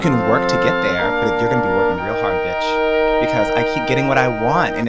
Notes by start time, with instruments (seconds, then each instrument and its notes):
0.00 bassoon F3, trombone C4, oboe A4 F5
0.97 bassoon A#3, trombone D4, oboe A#4
1.93 bassoon D#3, trombone D#4, oboe G5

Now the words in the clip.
can work to get there, but you're going to be working real hard, bitch. Because I keep getting what I want, and